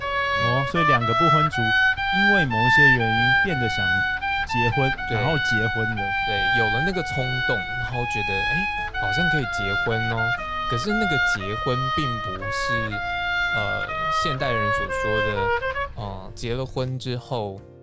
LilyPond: \new Staff \with { instrumentName = "oboe" } { \time 4/4 \tempo 4 = 121 cis''4. d''8 e''4 fis''4 | g''4 a''4 g''4 fis''4~ | fis''8 g''8 a''8 g''8 fis''2 | g''2 fis''2 |
gis''2 fis''4 f''4 | fis''8 f''8 dis''4 f''4 dis''4~ | dis''4 cis''4 f''2 | dis''4 cis''4 c''4 ais'8 c''16 cis''16 | }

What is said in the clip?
嗯、哦，所以两个不婚族因为某一些原因变得想结婚，然后结婚了，对，有了那个冲动，然后觉得哎，好像可以结婚哦。可是那个结婚并不是呃现代人所说的，呃，结了婚之后